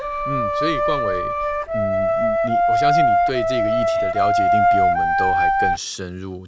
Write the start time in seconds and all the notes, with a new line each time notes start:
0.00 D5
1.66 E5
2.47 F5
3.31 E5
4.13 F5
4.94 G5